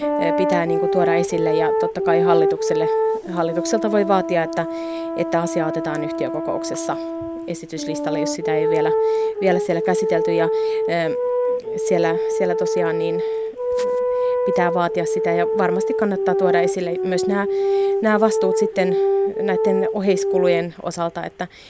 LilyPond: \new Staff \with { instrumentName = "horn" } { \time 4/4 \tempo 4 = 93 d'4 g'4 a'4 g'4 | a'4 e'2.~ | e'1 | d'4 a'4. gis'8 a'4~ |
a'4 b'4 a'2~ | a'4 b'2 a'4~ | a'4 g'4 fis'4 g'4 | a'4 g'4 a'4 g'4 | }